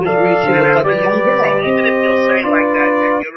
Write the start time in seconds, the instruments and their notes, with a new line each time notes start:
0.00 tuba F3, trombone A4, horn D5, trumpet F5
0.42 tuba D3, horn C5
0.82 tuba G3, trombone G4, horn B4, trumpet D5
1.62 tuba C4, horn C5, trumpet D#5
2.41 tuba D4, trombone F4, horn B4, trumpet D5